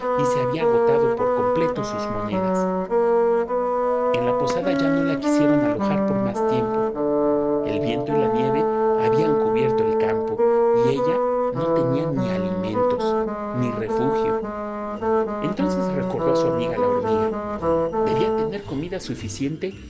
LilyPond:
\new Staff \with { instrumentName = "bassoon" } { \time 4/4 \tempo 4 = 104 b4 ais4 b4 gis4 | fis4 ais4 b2 | cis'4 d'4 g4 a4 | d2 a2~ |
a2 ais4 b4 | e4 fis4 b8 a8 gis4 | a4 gis4 a8 gis8 fis4 | e4 b8 a8 gis8 e8 a4 | }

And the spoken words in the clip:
y se había agotado por completo sus monedas. En la posada ya no la quisieron alojar por más tiempo. El viento y la nieve habían cubierto el campo y ella no tenía ni alimentos, ni refugio. Entonces recordó a su amiga la hormiga. Debía tener comida suficiente